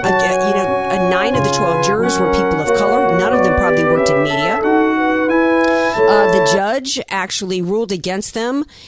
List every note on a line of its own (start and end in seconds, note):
0.00 0.67 F#3
0.00 1.32 F#4
0.00 1.62 C#5
0.00 0.32 A5
0.32 1.97 G#5
0.67 1.33 C#4
1.32 1.97 C#3
1.32 1.98 F4
1.62 1.95 B4
1.97 2.63 F#3
1.97 2.66 C#4
1.97 2.61 A#4
1.97 3.31 F#5
2.61 3.31 A#3
2.61 3.64 F#4
2.61 3.60 C#5
3.31 3.96 B3
3.31 3.96 D5
3.64 4.29 G4
3.64 4.28 B4
3.96 4.62 C#4
3.96 4.62 E5
4.28 4.94 A4
4.28 4.62 A4
4.62 5.28 D#4
4.62 5.28 F#4
4.62 5.29 F#5
4.97 5.95 B4
5.28 5.94 E4
5.28 6.59 E4
5.28 5.93 G#5
5.93 6.59 A3
5.93 6.59 C#5
5.93 6.59 A5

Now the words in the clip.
You know nine of the 12 jurors were people of color. None of them probably worked in media uh, the judge actually ruled against them,